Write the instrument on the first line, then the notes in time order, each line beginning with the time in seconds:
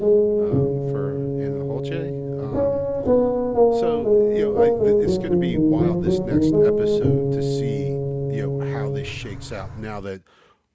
tuba
0.00 G#3
0.52 C#3
2.54 C#4
3.05 B3
3.54 A#3
4.04 G#3
4.55 A#3
4.79 G#3
5.06 F#3
5.28 F3
5.53 D#3
5.78 F3
6.05 F#3
6.30 D#3
6.51 G#3
7.04 C#3